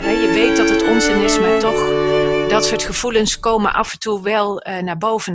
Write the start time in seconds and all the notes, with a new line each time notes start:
0.00 C#4 E4 A4 A5
0.40 G5
0.81 D4 F#5
1.01 D4
1.22 A3 E5
1.43 C#4
1.64 D3 F#4 D5